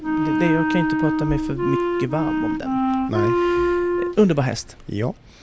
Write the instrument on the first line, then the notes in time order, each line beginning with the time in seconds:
clarinet
0.00 D#4
1.54 F4
2.06 D#4
2.60 C4
3.11 F4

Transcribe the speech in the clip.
Det, det, jag kan inte prata mig för mycket varm om den. nej, Eh, underbar häst. ja.